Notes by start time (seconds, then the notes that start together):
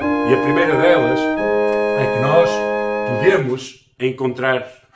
0.00 D4 F4 A#4 G#5
0.69 D#4 G5
1.36 G#3 C5 G#5